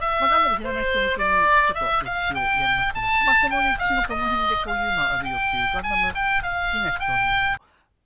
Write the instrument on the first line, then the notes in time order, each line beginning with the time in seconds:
oboe
0.00 E5
0.64 C5
1.18 D5
1.74 E5
2.05 F5
2.34 G5
2.94 A5
3.50 G5
3.78 F5
4.09 D#5
4.67 F5
5.24 G5
5.83 G#5
6.14 G5
6.42 F5
6.99 G5